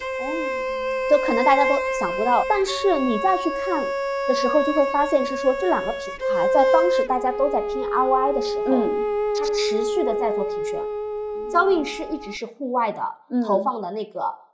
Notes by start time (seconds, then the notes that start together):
0.00 C5
2.66 C#5
6.20 C5
7.07 G#4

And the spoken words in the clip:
哦，就可能大家都想不到，但是你再去看 的时候，就会发现是说这两个品牌在当时大家都在拼 ROI 的时候，嗯，它持续的在做品宣。娇韵诗一直是户外的投放的那个